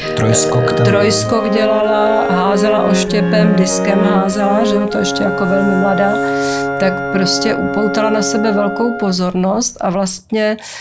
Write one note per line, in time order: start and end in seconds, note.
0.00 1.23 D#3
0.00 1.21 A#3
0.00 1.25 G4
0.00 1.82 D#5
1.21 1.84 G#3
1.21 1.82 C4
1.21 3.67 G#4
1.82 2.45 A#3
1.82 2.43 C#4
1.82 2.44 F5
2.45 2.76 G#3
2.45 3.07 C4
2.45 3.06 D#5
2.76 3.07 F#3
3.07 3.66 F3
3.07 4.29 C#4
3.07 3.36 C#5
3.36 4.89 D#5
3.66 4.27 F#3
3.66 4.28 A#4
4.29 4.92 G#3
4.29 4.90 C4
4.29 9.19 G#4
4.89 9.20 C#3
4.89 9.20 C#4
4.89 9.17 F5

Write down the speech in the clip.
trojskok, tam trojskok dělala, házela oštěpem, diskem házela, že jo, to ještě jako velmi mladá tak prostě upoutala na sebe velkou pozornost a vlastně